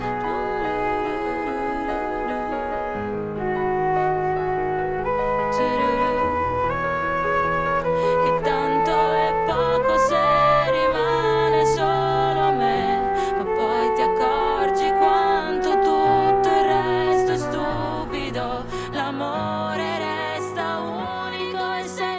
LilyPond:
\new Staff \with { instrumentName = "flute" } { \time 4/4 \tempo 4 = 107 gis'1~ | gis'2 fis'2~ | fis'4 b'2. | cis''2 b'4 a'4~ |
a'4 b'8 c''8 d''4 c''8 ais'8 | a'4 g'2. | a'2 g'4. fis'8 | g'2 fis'4 d'4 | }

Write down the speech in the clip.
se rimane solo me, ma poi ti accorgi quanto tutto il resto è stupido, l'amore resta unico e se